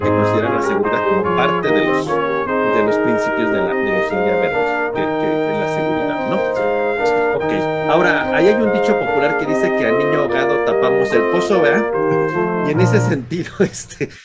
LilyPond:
<<
  \new Staff \with { instrumentName = "trumpet" } { \time 4/4 \tempo 4 = 146 gis'4. ais'8 c''4 cis''4 | dis''4 cis''4 c''4 ais'4~ | ais'4 dis''4 f''2 | g''1 |
f''2 g''2~ | g''4 f''2 dis''4~ | dis''4 d''4 dis''2 | d''4 c''2 ais'4 | }
  \new Staff \with { instrumentName = "horn" } { \time 4/4 dis'4 f'8 g'8 gis'2 | g'4 f'8 g'8 gis'2 | g'2 c''4 ais'4~ | ais'2. c''4~ |
c''4 ais'2. | c''2 ais'8 gis'8 g'4 | f'2 g'4 f'4~ | f'4 g'4 f'8 dis'8 d'4 | }
  \new Staff \with { instrumentName = "trombone" } { \time 4/4 c'4 cis'4 dis'4 f'4 | ais8 c'8 cis'4 dis'2~ | dis'2. d'4 | dis'1~ |
dis'4 d'4 dis'2~ | dis'2 d'4 dis'4 | c'4 ais2 c'4 | ais2 a4 f4 | }
  \new Staff \with { instrumentName = "tuba" } { \time 4/4 gis,4 gis4. g8 f4 | dis4 ais4 c'8 cis'8 dis'4~ | dis'8 cis'8 c'8 ais8 gis4 ais4 | dis2 dis'8 d'8 c'8 ais8 |
gis4 ais4 dis4 dis'8 d'8 | c'8 ais8 gis4 ais4 c'4 | a4 ais4 g4 a4 | ais4 dis4 f4 ais,4 | }
>>